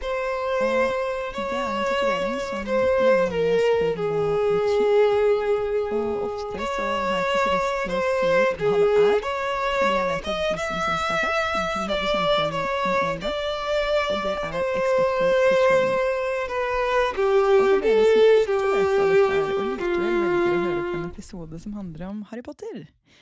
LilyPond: \new Staff \with { instrumentName = "violin" } { \time 4/4 \tempo 4 = 91 c''2 cis''2 | c''4 ais'4 gis'2~ | gis'2 cis''2 | c''4 gis'4 cis''4. dis''8 |
e''2 d''4 cis''4 | d''2 c''2~ | c''4 b'4 g'4 a'4 | g'2 f'2 | }